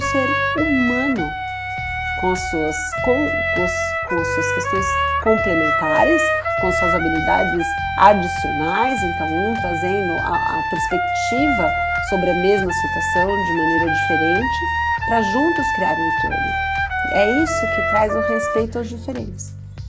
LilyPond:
\new Staff \with { instrumentName = "trumpet" } { \time 4/4 \tempo 4 = 103 cis''4 e''4 fis''2~ | fis''4 e''2 b'4 | cis''4 e''4 dis''4 e''4 | fis''4 g''2.~ |
g''4.~ g''16 a''4 f''4~ f''16~ | f''8. g''4 a''4 ais''8 a''8 g''16~ | g''8. ais''4 a''2~ a''16 | g''4 fis''4 e''4 d''4 | }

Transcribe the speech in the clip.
ser humano, com as suas, com, com, com as suas questões complementares, com suas habilidades adicionais, então um trazendo a, a perspectiva sobre a mesma situação de maneira diferente, para juntos criarem o todo. É isso que traz o respeito aos diferentes.